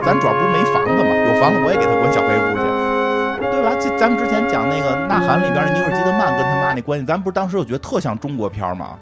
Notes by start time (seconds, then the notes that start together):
0.00 C#3 F4 G#4 C#5
0.85 C4 D#4 D#5
1.70 A#3 C#4 F5
2.53 G#3 C4 F#5
3.39 C#4 F5
5.10 F3 C#5 G#5
5.90 F#3 F#4 A5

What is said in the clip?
咱主要不是没房子嘛，有房子我也给他关小黑屋去，对吧？这咱们之前讲那个《呐喊》里边的尼克基德曼跟他妈那关系，咱不是当时就觉得特像中国片嘛？